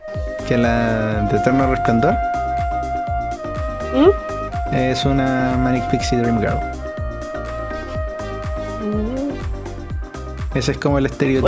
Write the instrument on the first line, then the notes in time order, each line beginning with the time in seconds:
flute
0.00 D#5
1.11 F5
3.37 D#5
4.50 F5
6.78 D#5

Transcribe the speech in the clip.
que la de Eterno Resplandor ¿Mm? es una Manic Pixie Dream Girl. Mm, Ese es como el estereotipo.